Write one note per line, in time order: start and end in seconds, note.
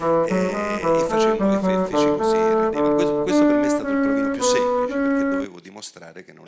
0.00 0.27 E3
0.29 0.52 F#3
0.52 0.79 G#3
0.81 1.08 E3
1.08 1.35 A3
1.38 1.61 G3
1.61 1.88 F#3
1.91 2.17 D3
2.17 2.72 A3
2.72 3.27 D3
3.28 3.82 D4
3.82 4.36 C#4
4.38 4.88 B3
4.88 5.43 C#4